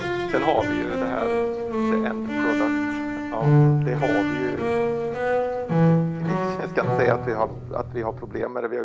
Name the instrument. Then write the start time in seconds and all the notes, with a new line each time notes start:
double bass
0.00 F4
0.28 E4
0.59 D4
0.88 C4
1.17 A#3
1.71 A3
2.28 D4
3.41 D3
4.00 D4
4.58 A#3
5.14 B3
5.69 E3
6.28 F#3
6.84 B2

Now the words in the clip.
Sen har vi ju det här, the end product. Ja, det har vi ju. Jag ska inte säga att vi har, att vi har problem med det, vi har